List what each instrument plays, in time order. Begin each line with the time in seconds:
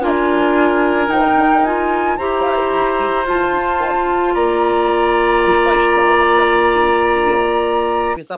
0.00 bassoon D4, clarinet F4, oboe A#4, flute G#5
1.07 bassoon D#4, clarinet D#4, flute G5
1.64 clarinet F4, flute G#5
2.16 bassoon E4, clarinet G4, oboe C5, flute A#5
3.25 bassoon F4, clarinet F4, flute A5
4.34 bassoon A#3, oboe D5, flute A#5